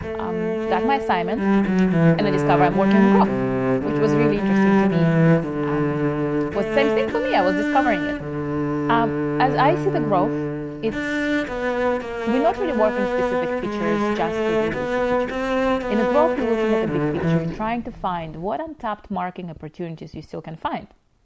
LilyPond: \new Staff \with { instrumentName = "cello" } { \time 4/4 \tempo 4 = 110 a2~ a8 g8 fis8 e8 | d4 g4 c4 d4 | g4 e4 d2 | a4 d'2 d4~ |
d1 | d'4 b4 ais4 b4~ | b4 gis4 a4 b4 | c'4 b4 a4 d8 e8 | }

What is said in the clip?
um, got my assignment and I discovered I'm working on growth, which was really interesting to me because um, was the same thing for me. I was discovering it. Um, as I see the growth, it's we're not really working specific features just to release a feature. In a growth, you're looking at the big picture. You're trying to find what untapped marketing opportunities you still can find,